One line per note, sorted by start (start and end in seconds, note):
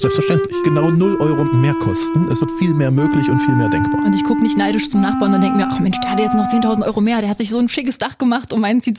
0.00 0.48 G4
0.48 0.97 F4
0.98 2.93 E4
2.93 4.89 D4
4.89 5.87 C4
5.87 6.85 B3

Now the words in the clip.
Selbstverständlich. Genau null Euro mehr kosten. Es wird viel mehr möglich und viel mehr denkbar. Und ich gucke nicht neidisch zum Nachbarn und denke mir, ach Mensch, der hat jetzt noch 10.000 Euro mehr, der hat sich so ein schickes Dach gemacht und meins sieht